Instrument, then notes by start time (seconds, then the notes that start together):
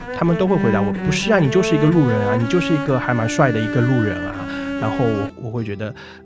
cello
0.00 B3
0.24 A3
0.46 G3
0.96 F#3
1.21 G3
1.45 A3
1.92 B3
2.40 C#4
2.89 D4
4.33 C#4